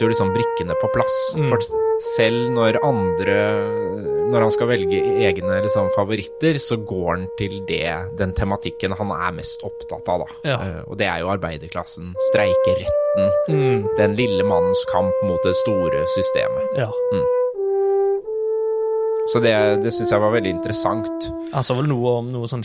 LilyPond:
\new Staff \with { instrumentName = "horn" } { \time 4/4 \tempo 4 = 89 ais'4 c''4 ais'8 a'8 ais'4~ | ais'2 gis'4 g'4 | c''4 ais'2.~ | ais'1~ |
ais'2 c''4 d''4 | g'8 a'8 b'4 c''2~ | c''4 b'4 g'4 a'4~ | a'4 g'8 f'8 e'2 | }